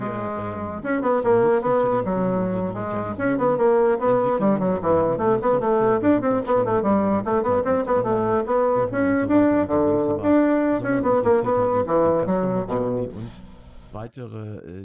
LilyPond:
\new Staff \with { instrumentName = "bassoon" } { \time 4/4 \tempo 4 = 147 gis2 cis'8 b8 ais4 | b4 fis4.~ fis16 gis4 cis'16~ | cis'16 b8 ais4 b4 g8 fis8 e16~ | e8. a8 b8 a4 d'8 c'8 b16~ |
b16 a8 g4 a8 b8 c'8 b8 a16~ | a8. b4 cis'4 d'4 d16~ | d4 d'4. cis'8 b8 ais8 | b4 e4 fis4 b,4 | }